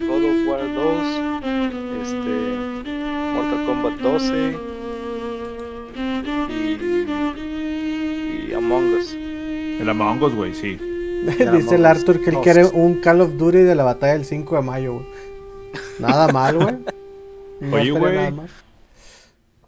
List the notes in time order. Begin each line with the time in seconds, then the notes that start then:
0.00 E4
0.59 D4
1.42 C4
1.71 B3
2.85 D4
3.99 C4
4.52 A#3
5.95 C4
6.25 D4
6.49 D#4
6.80 F4
7.06 D4
7.35 D#4
8.51 F4
9.06 D#4
10.79 F4
13.58 G4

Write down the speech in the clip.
God of War 2, este, Mortal Kombat 12 y, y Among Us. El Among Us, güey, sí. Dice el Arthur que él quiere un Call of Duty de la batalla del 5 de mayo, güey. Nada mal, güey. No Oye, güey.